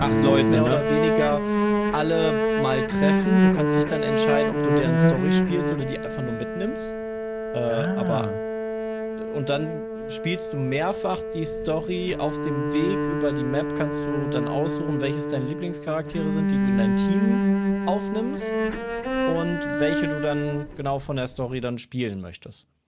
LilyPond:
\new Staff \with { instrumentName = "cello" } { \time 4/4 \tempo 4 = 93 a,4 a4 gis4 a4~ | a8 g8 fis8 d8 a4 d8 e8 | fis8 d8 a2.~ | a1~ |
a2~ a8. d4~ d16~ | d1~ | d4 g2.~ | g8 a8 ais8 c'8 d'2 | }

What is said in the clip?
Acht Leute, mehr ne? oder weniger alle mal treffen. Du kannst dich dann entscheiden, ob du deren Story spielst oder die einfach nur mitnimmst. Äh, Ah. Aber und dann spielst du mehrfach die Story auf dem Weg über die Map, kannst du dann aussuchen, welches deine Lieblingscharaktere sind, die du in dein Team aufnimmst und welche du dann genau von der Story dann spielen möchtest.